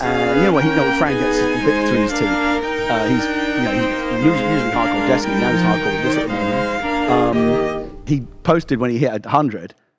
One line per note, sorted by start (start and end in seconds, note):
0.00 0.27 C#4
0.00 1.07 C#4
0.00 0.52 G#4
0.00 0.53 F5
0.27 0.53 B3
0.53 1.05 A#3
0.53 1.06 A#4
0.53 1.05 G5
1.06 1.58 B3
1.06 2.10 D#4
1.06 1.59 G#4
1.06 2.08 G#5
1.60 2.09 G#3
1.60 2.12 C5
2.08 2.61 A#3
2.08 2.62 D4
2.08 3.68 A#4
2.08 2.60 F5
2.61 3.14 D#4
2.61 4.71 D#4
2.61 4.18 G5
3.16 3.64 D4
3.64 3.90 C4
3.64 4.72 C5
3.92 4.18 A#3
4.19 4.72 G#3
4.19 5.22 F5
4.73 4.97 A#3
4.73 5.23 D4
4.73 6.02 A#4
4.97 5.23 G#3
5.22 5.49 G3
5.22 6.80 D#4
5.22 6.26 G5
5.49 5.75 F3
5.77 6.28 D#3
6.02 6.13 C5
6.13 6.26 D5
6.27 6.79 G#3
6.27 6.79 C5
6.27 7.31 F5
6.79 7.31 A#3
6.79 7.33 D4
6.79 7.06 A#4
7.06 7.32 G#4
7.31 7.83 D#3
7.31 7.85 A#3
7.31 7.84 G4
7.31 7.84 D#5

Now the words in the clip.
And you know what? He you know what Fran gets the bit between his teeth. Uh, he's you know he's usually hardcore Destiny. Now he's hardcore with this at the moment. Um, he posted when he hit 100,